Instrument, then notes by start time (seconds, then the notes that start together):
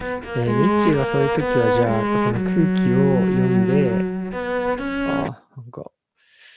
cello
0.00 B3
0.23 A#3
0.46 G#3
0.93 A#3
1.40 B3
1.87 G#3
2.34 F#3
4.32 B3
4.78 C#4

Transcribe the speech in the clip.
えーミッチーはそういう時は、じゃあ、その空気を読んで、ああ、なんか、